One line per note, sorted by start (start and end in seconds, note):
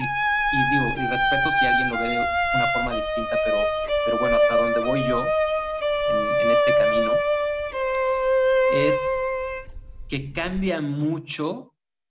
0.00 0.96 G#5
0.96 1.92 G5
1.92 2.89 F5
2.90 3.87 D#5
3.88 4.84 D5
4.84 5.81 D#5
5.81 7.72 D5
7.72 9.65 C5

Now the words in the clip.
digo, y respeto si alguien lo ve de una forma distinta, pero, pero bueno, hasta donde voy yo en, en este camino, es que cambia mucho